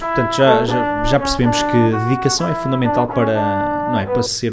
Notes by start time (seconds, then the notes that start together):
0.00 E4
0.44 A3
0.69 D4
1.18 C#4
1.44 D4
1.92 F#4
2.39 E4
2.83 D4
3.12 C#4
3.33 D4
4.05 B3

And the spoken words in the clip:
Portanto, já, já, já percebemos que a dedicação é fundamental para, não é, para ser